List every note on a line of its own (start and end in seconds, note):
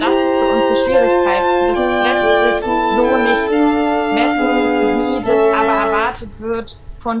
0.00 0.87 E4
0.00 0.87 G4
0.00 1.75 C5
0.00 0.87 A#5
0.87 2.61 F4
0.87 1.74 F4
0.87 1.74 A5
1.74 2.20 B3
1.74 2.60 D5
1.74 2.61 G5
2.21 2.64 A3
2.60 3.06 B3
2.60 3.49 E4
2.60 4.34 A4
2.60 3.04 A5
3.04 3.48 C#4
3.04 3.47 G5
3.48 5.22 D4
3.48 5.25 F5
3.54 4.34 D4
4.34 5.21 B3
4.34 5.22 G#4
5.22 6.11 A3
5.22 6.09 C#4
5.22 6.09 A4
5.22 6.12 E5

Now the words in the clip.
das ist für uns eine Schwierigkeit. Das lässt sich so nicht messen, wie das aber erwartet wird von